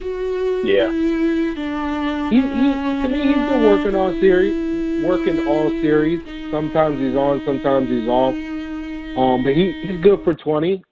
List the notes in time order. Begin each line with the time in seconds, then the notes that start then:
0.00 F#4
0.79 E4
1.55 D4
2.34 C#4
3.10 D4
3.90 E4
6.24 D#4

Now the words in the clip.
yeah. He he to me he's been working on series, working all series. Sometimes he's on, sometimes he's off. Um, but he he's good for twenty.